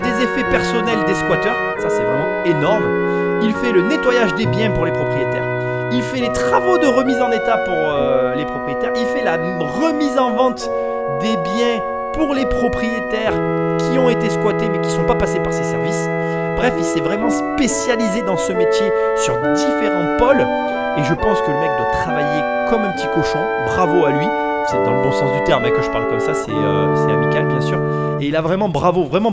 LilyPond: <<
  \new Staff \with { instrumentName = "trumpet" } { \time 4/4 \tempo 4 = 68 cis''4 dis''4 b'2 | ais'4 b'2 dis''4 | fis''4 dis''2. | cis''2 dis''4 e''4~ |
e''1~ | e''2 fis''4 g''4 | a''4 g''2 fis''4 | e''2 d''2 | }
  \new Staff \with { instrumentName = "horn" } { \time 4/4 ais'2~ ais'8 gis'16 fis'16 gis'4 | fis'2. b'4 | cis''4 b'2. | cis''2 b'2~ |
b'1 | a'8 b'8 cis''4 d''2 | cis''4 d''4 a'2 | b'4 a'8 g'8 fis'2 | }
  \new Staff \with { instrumentName = "trombone" } { \time 4/4 fis'2 dis'4 cis'4~ | cis'4 dis'2 fis'4~ | fis'1~ | fis'2. gis'4~ |
gis'2.~ gis'8 fis'8 | e'4 a'2 d'8 e'8 | fis'2 e'4 d'4~ | d'4 cis'4 a2 | }
  \new Staff \with { instrumentName = "tuba" } { \time 4/4 fis8 f8 dis8 fis8 gis8 fis8 f4 | fis4 b,2 b4 | ais4 b2. | ais2 b4 e4~ |
e2. e'8 d'8 | cis'4 a4 d'4 b4 | a4 b4 cis'4 d'4 | g4 a4 d2 | }
>>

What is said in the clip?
des effets personnels des squatteurs, ça c'est vraiment énorme. Il fait le nettoyage des biens pour les propriétaires. Il fait les travaux de remise en état pour euh, les propriétaires. Il fait la remise en vente des biens pour les propriétaires qui ont été squattés mais qui ne sont pas passés par ses services. Bref, il s'est vraiment spécialisé dans ce métier sur différents pôles. Et je pense que le mec doit travailler comme un petit cochon. Bravo à lui. C'est dans le bon sens du terme hein, que je parle comme ça, c'est euh, amical bien sûr. Et il a vraiment bravo, vraiment